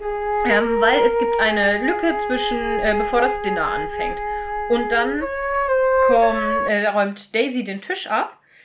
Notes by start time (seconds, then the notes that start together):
0.00 G#4
0.49 A#4
1.46 G#4
5.20 C#5
5.68 C5
6.20 C#5